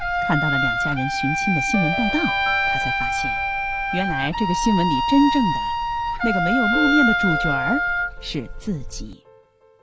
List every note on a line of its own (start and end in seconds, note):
0.00 0.95 F5
0.95 4.29 G5
4.32 6.19 A#5
6.19 8.10 F5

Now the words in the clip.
看到了两家人寻亲的新闻报道，他才发现，原来这个新闻里真正的那个没有露面的主角儿是自己。